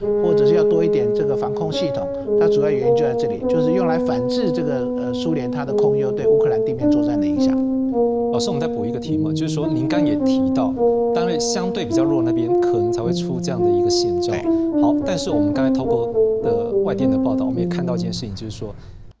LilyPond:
\new Staff \with { instrumentName = "tuba" } { \time 4/4 \tempo 4 = 106 gis2. cis'4 | gis4 ais4 b2~ | b2 gis4 a4 | d'4 c'4 ais2 |
dis4 dis'8 d'8 c'4 ais4~ | ais4 e'4 f'4 f4 | f'4. e'8 d'8 cis'8 d'8 c'8 | ais8 a8 ais8 g8 c'4 f4 | }